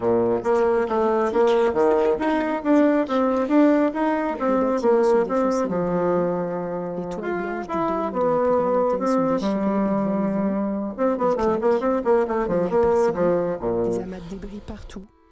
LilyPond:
\new Staff \with { instrumentName = "bassoon" } { \time 4/4 \tempo 4 = 137 ais,4 ais4 a4 ais4 | dis4 dis'4 d'4 c'4 | d'4 dis'4 c'4 ais4 | c'4 f2.~ |
f8 f'4 e'4 b4.~ | b8 c'4 g2~ g8~ | g4 c'8 b8 a8 ais8 c'8 ais8 | a8 f8 ais4 f4 ais,4 | }